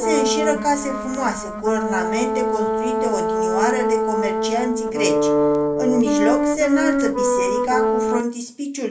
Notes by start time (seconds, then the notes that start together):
0.00 A3
0.54 G#3
1.64 A3
4.93 D3
6.02 D4
6.58 C#4
7.13 B3
7.69 A3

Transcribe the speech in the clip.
se înșiră case frumoase, cu ornamente construite odinioară de comercianții greci. În mijloc se înalță biserica cu frontispiciul